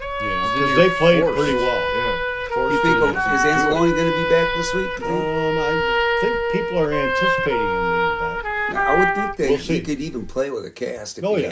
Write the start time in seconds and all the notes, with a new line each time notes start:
0.00 C#5
1.26 B4
2.50 A#4
3.14 F#4
3.74 B4
5.00 A#4
6.90 C5
7.49 A#4
8.43 G#4
8.74 G4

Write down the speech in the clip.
You know 'Cause then because they played forced- pretty well. Yeah. Forced You think to, oh, is. Anzalone going to be back this week? Um, I think people are anticipating him being back. Yeah, I would think that we'll he see. could even play with a cast if Oh, he yeah.